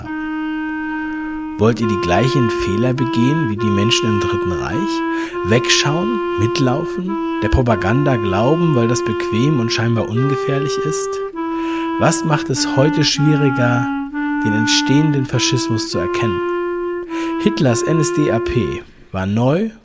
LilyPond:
\new Staff \with { instrumentName = "clarinet" } { \time 4/4 \tempo 4 = 102 dis'2. f'4~ | f'4 e'4 f'2 | e'4 f'2. | e'4 f'2.~ |
f'4~ f'16 g'2 e'8.~ | e'4~ e'16 d'4 cis'4.~ cis'16 | d'2 e'4 f'4~ | f'4 e'4 f'2 | }